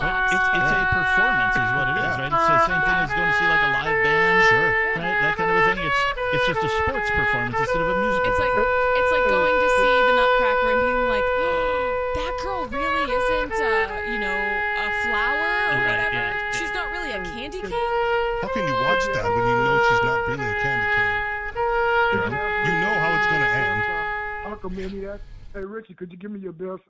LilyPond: \new Staff \with { instrumentName = "oboe" } { \time 4/4 \tempo 4 = 78 fis'2. e'8 fis'8 | gis'4 a'4. gis'8 a'8 cis''8 | b'8 a'8 gis'8. a'16 b'2~ | b'1~ |
b'8 cis''8 b'8 a'8 gis'2~ | gis'2. ais'4 | c''4 ais'4. gis'4. | ais'4 gis'2. | }